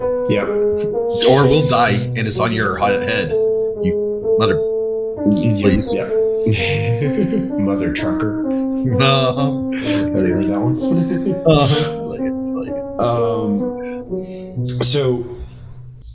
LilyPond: \new Staff \with { instrumentName = "tuba" } { \time 4/4 \tempo 4 = 128 b4 gis4 ais4 b4 | b,4 fis4 b4 a4 | gis4 a2 d'4 | c'8 ais8 a4 ais4 c'4 |
d'4 dis'4 c'4 b4 | c'4 d'4 dis'4 c'4 | cis'4 ais4 c'4 cis'4 | ais4 b4 fis4 b,4 | }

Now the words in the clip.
yeah, or we'll die, and it's on your head. You mother. Please. yeah. Mother trucker. Uh-huh. You heard that one? Uh-huh. I like it. I like it. Um, so,